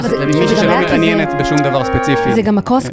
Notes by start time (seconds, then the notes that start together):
0.00 C4 G4 C5 D#5
0.33 A#3
0.62 G#3 G#4
1.18 C#4 F4 G#4 F5
1.77 C4 A#4 C#5 G5
2.10 A#3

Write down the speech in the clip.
זה מישהי שלא מתעניינת בשום דבר ספציפי. זה גם הקרוס כן.